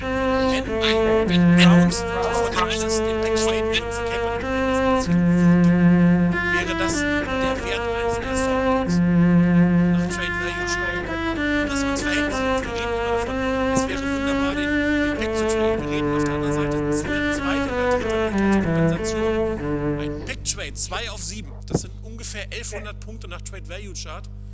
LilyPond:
\new Staff \with { instrumentName = "cello" } { \time 4/4 \tempo 4 = 95 c'4 a4 f4 ais4 | a2 ais4 c'4 | f2 f'8 e'8 d'8 c'8 | ais4 c'4 f2 |
f'4. e'8 d'8 cis'8 d'8 c'8 | ais4 c'4 cis'4 d'4 | a4 d2 d'8 cis'8 | b8 a8 g8 e8 a4 d4 | }